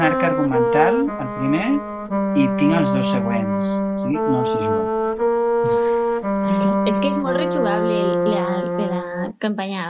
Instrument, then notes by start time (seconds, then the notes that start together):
bassoon
0.00 C4
0.52 A#3
1.06 G#3
2.09 G3
4.12 A3
5.18 A#3
6.22 G3
7.23 F3